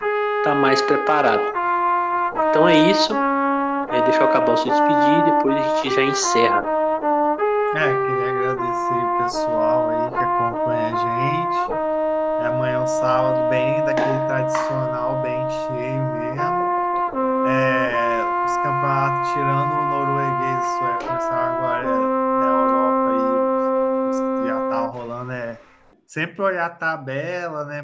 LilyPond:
\new Staff \with { instrumentName = "trombone" } { \time 4/4 \tempo 4 = 77 gis'2 f'4 dis'4 | cis'4 dis'4 d'4 dis'8 g'8 | f'8 dis'8 d'8 gis'8 g'4 f'4 | dis'4 f'8 dis'8 f'4 dis'4~ |
dis'1~ | dis'4 f'4 c'4 f'4~ | f'2. e'4 | c'1 | }